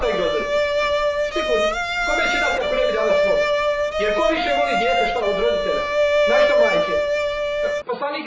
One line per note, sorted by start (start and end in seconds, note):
0.02 1.31 D5
1.31 1.72 D#5
1.72 2.59 F5
2.60 3.91 D5
3.91 4.34 D#5
4.36 5.22 F5
5.22 7.82 D5